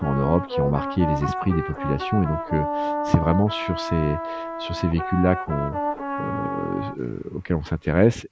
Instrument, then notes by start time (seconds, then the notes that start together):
trombone
0.00 C#4
0.48 B3
0.74 C#4
0.98 D4
1.21 F#4
1.49 G4
1.76 C#4
1.99 F#4
2.24 E4
2.47 D4
3.46 E4
4.97 F#4
5.49 E4
5.72 D4
5.98 C#4